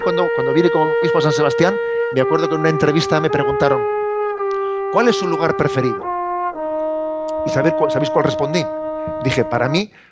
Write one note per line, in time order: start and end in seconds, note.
0.00 2.17 A#4
2.18 3.27 G4
3.27 4.36 G#4
4.36 6.00 G4
6.02 6.54 F4
6.54 9.81 D#4